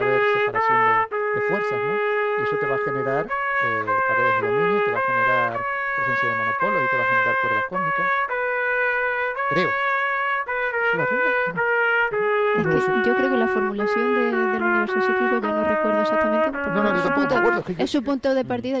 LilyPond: \new Staff \with { instrumentName = "trumpet" } { \time 4/4 \tempo 4 = 109 gis'4 a'4 gis'2~ | gis'2 cis''4 c''4 | gis'4 c''4 cis''2 | c''2 cis''4 b'4~ |
b'4 cis''2 b'8 ais'8 | b'4 ais'4 gis'4 fis'4~ | fis'4 gis'4 fis'8 f'8 fis'4 | dis'2 cis'4. f'8 | }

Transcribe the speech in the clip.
haber separación de, de fuerzas, ¿no? Y eso te va a generar eh, paredes de dominio y te va a generar presencia de monopolos y te va a generar cuerdas cósmicas. Creo. ¿Eso lo arregla o no? ¿O es no que yo creo que la formulación de- del universo cíclico ya no recuerdo exactamente. Porque No, no, yo tampoco me punto- acuerdo. Es que yo- es su punto de partida.